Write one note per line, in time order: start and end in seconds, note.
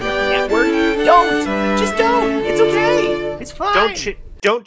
0.00 0.49 B3
0.00 0.48 G4
0.00 0.48 D5
0.00 0.48 G5
0.49 0.96 C#4
0.49 0.95 E4
0.49 1.44 A4
0.49 0.72 A5
0.72 0.96 G5
0.95 1.91 D4
0.95 1.45 D4
0.95 1.45 F#5
1.44 1.91 G3
1.44 1.92 B4
1.44 2.41 E5
1.91 2.39 A3
1.91 2.43 C#4
1.91 3.37 A4
2.41 3.37 D3
2.41 3.39 F4
2.41 3.40 D5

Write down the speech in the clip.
your network. Don't. Just don't. It's okay. It's fine. Don't ch- don't